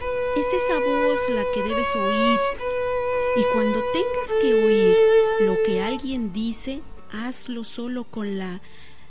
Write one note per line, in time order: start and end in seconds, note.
0.00 1.69 B4
1.69 2.54 C#5
2.59 4.27 B4
4.27 5.98 A4